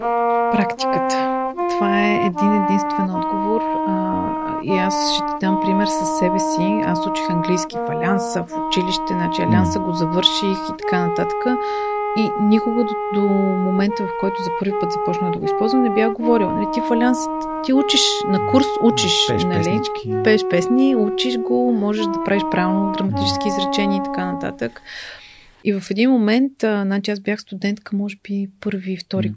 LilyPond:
\new Staff \with { instrumentName = "saxophone" } { \time 4/4 \tempo 4 = 78 ais4 c'4 f'4 d'4 | dis'2 d'4 dis'4~ | dis'2 ais4 dis'4~ | dis'2 gis'2~ |
gis'2 ais'4 gis'4 | g'4 dis'2 gis'4~ | gis'2 fis'2~ | fis'8 e'8 dis'4 cis'2 | }